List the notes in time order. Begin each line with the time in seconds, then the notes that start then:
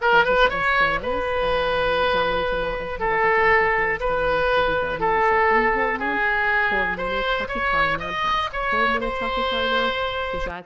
0.01 A#4
0.25 B4
0.49 C#5
1.02 B4
2.99 A4
4.00 B4
5.00 A4
5.99 G#4
6.97 C5
7.48 C#5
7.99 D#5
8.52 C#5
9.00 C5